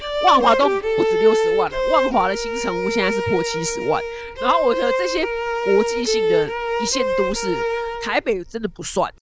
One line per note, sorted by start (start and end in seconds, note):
0.00 0.41 D5
0.41 0.62 C5
0.62 0.82 G4
0.82 1.67 A4
1.71 2.11 C5
2.11 4.34 A#4
4.36 5.20 C5
5.20 6.05 A#4
6.05 6.48 A4
6.48 6.90 A#4
6.91 7.33 C5
7.33 8.18 A#4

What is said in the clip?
万华都不止六十万了，万华的新城屋现在是破七十万。然后我觉得这些国际性的。一线都市，台北真的不算。